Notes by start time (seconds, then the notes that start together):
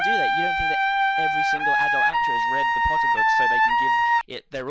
0.00 G5
1.58 G#5
2.12 A#5
3.16 A5
3.69 A#5